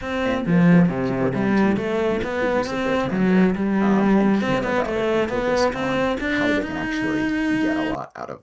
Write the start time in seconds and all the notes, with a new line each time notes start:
0.01 C4
0.46 F3
0.88 C3
1.34 G3
1.76 A3
2.23 B3
2.66 C4
3.10 F#3
3.55 G3
4.41 C4
4.63 B3
4.85 A3
5.28 B3
5.73 C4
6.20 D4
6.62 D#4